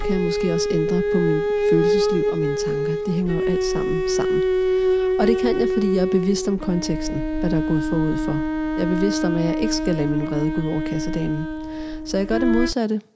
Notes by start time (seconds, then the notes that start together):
0.00 G#4
3.27 F#4
6.60 D#4
12.30 E4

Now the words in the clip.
kan jeg måske også ændre på min følelsesliv og mine tanker. Det hænger jo alt sammen sammen. Og det kan jeg, fordi jeg er bevidst om konteksten, hvad der er gået forud for. Jeg er bevidst om, at jeg ikke skal lade min vrede gå ud over kassedamen. Så jeg gør det modsatte.